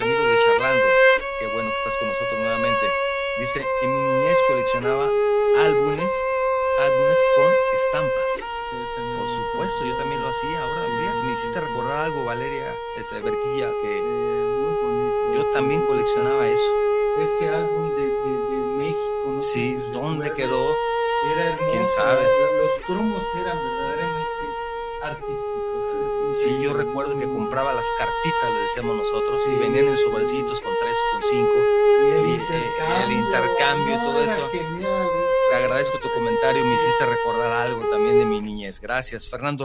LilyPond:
\new Staff \with { instrumentName = "violin" } { \time 4/4 \tempo 4 = 50 ais'8 c''8 cis''2 c''4 | gis'4 c''2 ais'4~ | ais'2. gis'4~ | gis'1~ |
gis'4 ais'4 c''4 ais'4~ | ais'4 gis'2 ais'4 | gis'4. ais'8 gis'4 ais'4~ | ais'4 c''4 ais'4. gis'8 | }